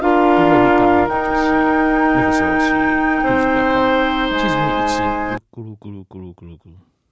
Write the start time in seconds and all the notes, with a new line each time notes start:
0.00 D4 F4 A#4 F5
1.07 D#4 G5
3.22 C4 C5
4.30 G#3 G#5